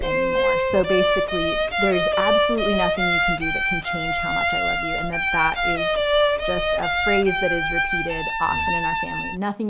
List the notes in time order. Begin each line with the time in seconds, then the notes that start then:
0.01 C5
0.84 D5
1.27 D#5
1.70 F5
1.92 D#5
2.13 D5
2.57 D#5
2.97 F5
3.40 G5
3.84 F5
5.12 G5
5.55 F5
5.77 D#5
5.96 D5
6.38 D#5
6.82 F5
7.25 G5
8.09 A5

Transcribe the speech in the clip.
anymore. So basically, there's absolutely nothing you can do that can change how much I love you, and that that is just a phrase that is repeated often yeah. in our family. Nothing